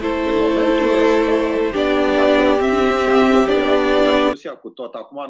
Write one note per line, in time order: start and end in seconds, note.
0.00 1.74 A3
0.00 1.73 E4
0.00 1.71 A4
0.00 1.75 C5
1.71 2.59 B3
1.71 2.58 D4
1.71 4.32 G4
1.71 2.61 D5
2.58 3.45 C4
2.58 3.46 C4
2.58 3.47 E5
3.47 4.33 B3
3.47 4.33 D4
3.47 4.33 D5